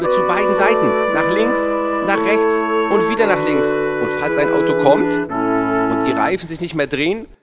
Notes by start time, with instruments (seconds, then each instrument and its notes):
0.00 bassoon B3, clarinet F#4, horn B4, trumpet D5
0.54 bassoon A3
1.06 bassoon G#3, clarinet E4
2.12 bassoon A3, horn A4, trumpet C#5
3.16 bassoon D3, clarinet F#4, trumpet B4
4.24 bassoon E3, clarinet E4, horn G#4
4.74 clarinet D4
5.27 bassoon A2, clarinet C#4, horn E4, trumpet A4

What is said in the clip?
wir zu beiden Seiten, nach links, nach rechts und wieder nach links. Und falls ein Auto kommt und die Reifen sich nicht mehr drehen,